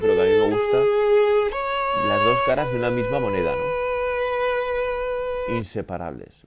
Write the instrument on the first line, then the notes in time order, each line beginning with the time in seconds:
violin
0.00 A4
0.50 G#4
1.52 C#5
2.57 B4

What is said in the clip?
pero que a mí me gusta, las dos caras de una misma moneda, ¿no? Inseparables.